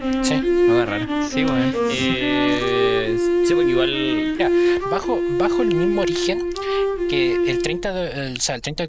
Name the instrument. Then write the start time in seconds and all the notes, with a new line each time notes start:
viola
0.00 C4
0.42 F4
0.86 D#4
1.07 D4
1.31 C4
1.73 A#3
1.97 C4
2.20 D4
2.60 G4
3.05 F4
3.92 D#4
4.37 F4
4.80 G4
5.03 F4
6.55 G4
6.97 F4